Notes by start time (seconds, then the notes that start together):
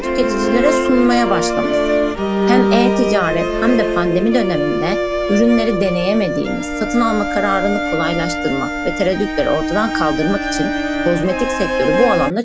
0.00 A3 C4 F4 C5
1.08 A#3 D5
1.61 A3 D4
2.13 G3 G4 A#4 D#5
3.23 A3 F4 C5
4.28 A#3 A#4 D5
6.44 D4 F5
9.09 D#4 G5
10.19 D4
11.23 C4 C5 G#5